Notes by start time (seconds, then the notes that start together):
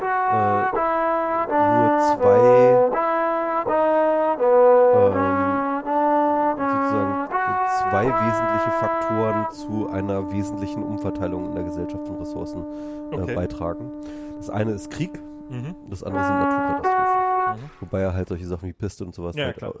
0.00 F#4
0.75 E4
1.48 D4
2.18 B3
2.93 E4
3.68 D#4
4.37 B3
5.12 C#4
5.84 D4
6.56 C#4
7.31 F#4
8.06 E4
9.51 D4
16.09 C#4
16.83 F#4